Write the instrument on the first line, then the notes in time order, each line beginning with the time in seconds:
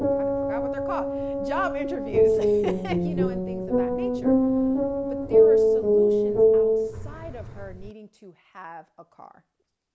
tuba
0.00 C#4
2.14 A3
2.37 G#3
2.64 F#3
2.89 F3
3.17 F#3
3.70 B3
4.24 C4
4.75 C#4
5.31 A3
5.82 G#3
6.35 A3